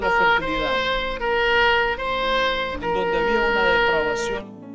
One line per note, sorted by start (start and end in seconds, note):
0.01 0.41 A#4
0.41 1.20 C5
1.20 1.97 A#4
1.97 2.77 C5
2.81 4.41 A#4